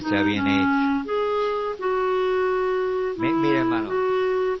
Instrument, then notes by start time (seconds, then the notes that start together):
clarinet
0.00 D#4
0.34 C#4
1.04 G#4
1.79 F#4
3.15 E4
3.86 F#4